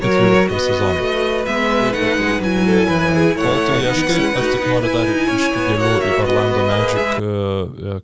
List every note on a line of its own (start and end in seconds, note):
0.00 0.48 F#3
0.00 1.46 F#4
0.00 0.49 A#4
0.00 0.48 C#5
0.48 0.97 B3
0.48 2.65 B4
0.48 1.45 D#5
0.97 1.46 A3
1.46 1.94 G#3
1.46 1.92 B3
1.46 1.93 E5
1.92 2.17 A3
1.92 2.40 D#4
1.92 2.41 F#5
2.17 2.39 G#3
2.39 2.87 F#3
2.39 3.83 E4
2.39 3.37 G#5
2.65 2.87 A4
2.87 3.35 E3
2.87 3.11 B4
3.14 3.36 G#4
3.35 3.83 A3
3.35 3.84 C#5
3.35 4.81 F#5
3.83 4.08 B3
3.83 4.07 D#4
3.83 5.25 B4
4.09 4.32 C#4
4.09 4.33 E4
4.32 4.56 D#4
4.32 4.58 F#4
4.57 4.81 B3
4.57 4.82 D#4
4.81 5.05 E4
4.81 5.77 E4
4.81 5.78 G#5
5.05 5.28 D#4
5.25 5.52 C#4
5.25 6.21 C#5
5.54 5.76 B3
5.76 6.23 A#3
5.76 6.69 F#4
5.76 6.00 F#5
6.00 6.24 E5
6.23 6.70 B3
6.23 7.20 B4
6.23 6.95 D#5
6.69 6.94 A#3
6.69 7.17 G#4
6.95 7.20 G#3
6.95 7.19 E5